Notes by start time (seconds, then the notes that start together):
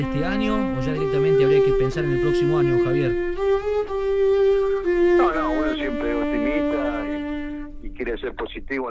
0.00 C4
0.95 G4
1.93 F4
3.36 G4
3.61 G#4
3.88 G4
4.83 F4
5.31 D#4
5.77 D4